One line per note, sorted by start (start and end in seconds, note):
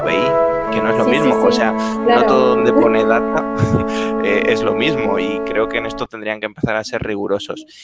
0.00 0.65 G#3
0.00 1.94 E4
0.00 0.65 B4
0.00 0.64 E5
0.65 6.06 A3
0.65 6.06 A4
0.65 1.93 C#5
1.94 6.06 C#4
1.94 6.06 E5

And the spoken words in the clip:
BI que no es lo mismo. o sea, no todo donde pone data eh, es lo mismo y creo que en esto tendrían que empezar a ser rigurosos.